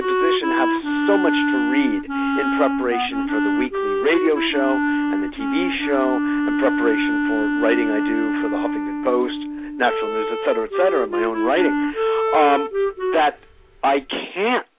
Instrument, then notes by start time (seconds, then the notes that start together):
clarinet
0.00 F#4
0.40 E4
0.81 D4
2.05 C#4
2.87 B3
3.08 C#4
3.26 D4
3.70 G4
4.09 F#4
4.32 E4
4.50 D4
5.35 C#4
5.77 D4
9.84 A4
10.70 G4
11.09 F4
11.30 E4
11.54 D4
11.93 A4
12.71 G4
12.96 F#4